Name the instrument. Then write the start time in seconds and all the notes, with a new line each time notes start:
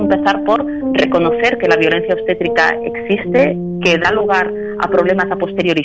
tuba
0.00 D4
0.80 C4
1.22 A#3
1.61 A3
2.44 A#3
3.23 F3
4.06 G#3
4.87 G3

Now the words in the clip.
empezar por reconocer que la violencia obstétrica existe, que da lugar a problemas a posteriori